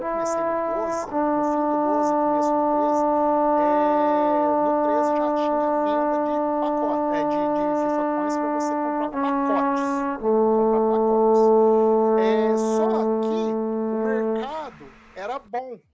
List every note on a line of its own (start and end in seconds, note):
0.00 1.07 E4
1.10 9.12 D4
9.12 10.19 C#4
10.19 14.48 A3